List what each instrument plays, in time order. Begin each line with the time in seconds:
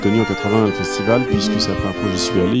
0.00 cello A#3, viola D4, violin A#4 F5
0.37 violin G#4
0.63 cello B3, violin G4 G5
1.27 cello C4, viola D#4, violin D#5
1.91 cello A3, viola C4, violin F4